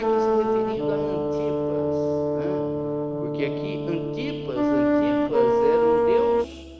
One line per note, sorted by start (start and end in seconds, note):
0.00 0.76 A3
0.76 4.54 D3
4.54 5.30 D4
5.32 6.44 A#3